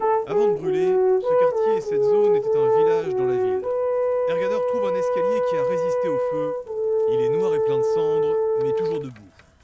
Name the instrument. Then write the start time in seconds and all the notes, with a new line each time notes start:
horn
0.00 A4
0.29 G#4
0.62 F#4
1.22 B4
1.52 A4
1.82 G#4
2.42 A4
3.02 F#4
3.62 B4
6.66 A4